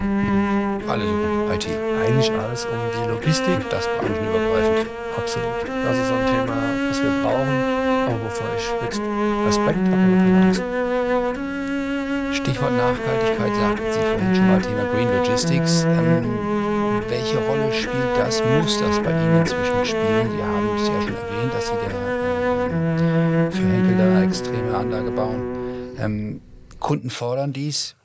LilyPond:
\new Staff \with { instrumentName = "cello" } { \time 4/4 \tempo 4 = 74 g4 gis4 a4 ais4 | c'8 ais8 a4 ais4 c'4 | cis'4 c'4 ais4 gis4 | fis4 b4 cis'4. b8 |
a8 gis8 a8 fis8 b4 e4 | gis4 a4 b8 a8 gis8 e8 | b8 a8 gis4 ais4 b4 | e4 fis4 b,2 | }